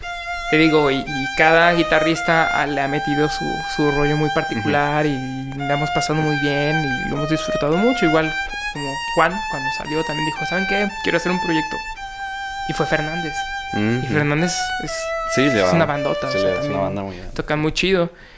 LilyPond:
\new Staff \with { instrumentName = "violin" } { \time 4/4 \tempo 4 = 113 f''2 g''4 dis''4 | f''4 g''2.~ | g''2~ g''8 f''4 g''8~ | g''4. dis''4 f''4 g''8 |
gis''8 ais''4 a''4 ais''4 g''8~ | g''8 a''2 g''4.~ | g''2. fis''4 | e''2 d''2 | }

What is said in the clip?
Te digo, y, y cada guitarrista ah, le ha metido su, su rollo muy particular y le hemos pasado muy bien y lo hemos disfrutado mucho. Igual como Juan, cuando salió, también dijo, ¿saben qué? Quiero hacer un proyecto. Y fue Fernández. Y. Fernández es, Sí, una bandota. sí, o le- sea, es también una banda muy grande. toca muy chido.